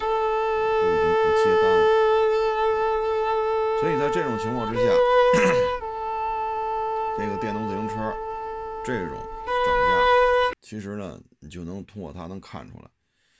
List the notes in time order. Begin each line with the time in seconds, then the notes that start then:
0.00 A4
4.74 B4
5.80 A4
9.47 B4